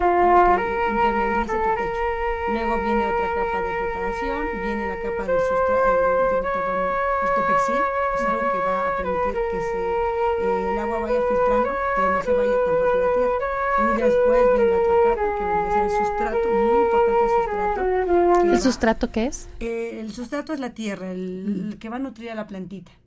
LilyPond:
\new Staff \with { instrumentName = "flute" } { \time 4/4 \tempo 4 = 103 f'4 ais'4. a'8 ais'4~ | ais'1~ | ais'4 c''2 cis''4~ | cis''2.~ cis''8 b'8 |
ais'2. b'4 | cis''4 b'2 cis''4 | b'4 ais'4 gis'2 | ais'2 gis'8 fis'8 f'4 | }